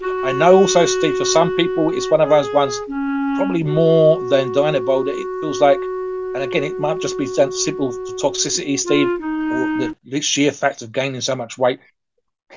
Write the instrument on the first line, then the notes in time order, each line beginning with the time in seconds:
clarinet
0.00 F#4
2.17 G#4
2.88 C#4
3.59 F#4
8.84 F4
9.19 D#4